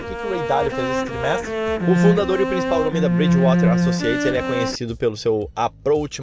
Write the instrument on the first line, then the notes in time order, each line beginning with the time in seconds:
cello
0.00 A#3
0.70 C4
1.06 A#3
1.45 A3
1.80 F3
2.18 C4
2.91 F3
3.99 D4
4.35 C4